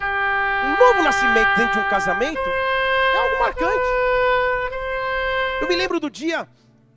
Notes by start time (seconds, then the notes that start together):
0.00 G4
2.34 C5
3.56 B4
4.71 C5